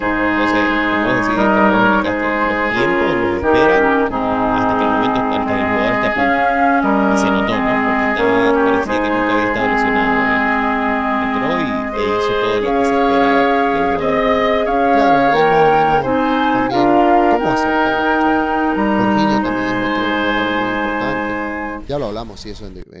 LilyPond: <<
  \new Staff \with { instrumentName = "flute" } { \time 4/4 \tempo 4 = 88 c''4. cis''8 dis''8 cis''8 c''4 | ais'2 gis'2 | dis''4 f''4 dis''2 | cis''4 c''4 gis'4 dis''4~ |
dis''2~ dis''8 f''4.~ | f''8 dis''4 f''4 g''4 gis''8~ | gis''8 f''4 g''2 ais''8~ | ais''8 gis''2.~ gis''8 | }
  \new Staff \with { instrumentName = "oboe" } { \time 4/4 gis'2 ais'4 gis'4~ | gis'4 g'4 dis'2 | gis'2 ais'4 gis'4~ | gis'8 g'8 gis'2.~ |
gis'4. c''4 cis''4.~ | cis''8 dis''4 cis''2 c''8~ | c''8 ais'2.~ ais'8~ | ais'8 c''2.~ c''8 | }
  \new Staff \with { instrumentName = "clarinet" } { \time 4/4 dis'1 | f'4 dis'8 cis'8 c'2~ | c'4 cis'2 c'4 | cis'4 dis'4 c'2~ |
c'4. gis'2~ gis'8~ | gis'2~ gis'8 ais'4 dis'8~ | dis'8 f'4 dis'2~ dis'8~ | dis'1 | }
  \new Staff \with { instrumentName = "bassoon" } { \time 4/4 gis,4 gis4 g4 gis4 | cis4 dis4 gis,2 | gis4 cis'4 g4 gis4 | ais4 gis2.~ |
gis2~ gis8 cis'4.~ | cis'8 c'4 cis'4 ais4 c'8~ | c'8 d'4 dis'2 g8~ | g8 gis2.~ gis8 | }
>>